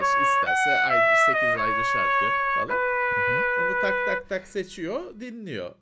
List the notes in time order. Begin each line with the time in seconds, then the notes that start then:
0.00 C#5
0.46 F#5
0.89 E5
1.34 D#5
1.56 C#5
2.68 B4